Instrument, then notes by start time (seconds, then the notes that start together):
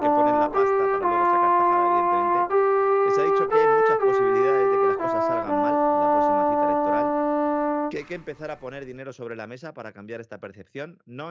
trombone
0.00 D4
0.54 G4
1.02 F4
2.50 G4
3.51 A4
3.99 G4
4.98 E4
5.46 D4